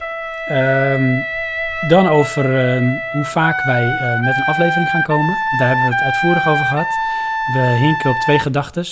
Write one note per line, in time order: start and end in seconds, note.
0.00 3.37 E5
3.39 4.22 F#5
4.22 5.06 G5
5.09 5.90 A5
5.90 6.75 G5
6.76 8.45 A5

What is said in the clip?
Ehm, dan over ehm, hoe vaak wij met een aflevering gaan komen. Daar hebben we het uitvoerig over gehad. We hinken op twee gedachten.